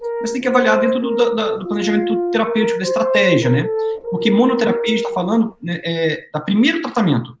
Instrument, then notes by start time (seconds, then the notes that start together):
horn
0.00 A#4
0.43 C5
1.01 A#4
1.39 A4
1.64 F4
2.43 A#4
2.82 C5
3.41 A#4
3.60 A4
4.03 A#4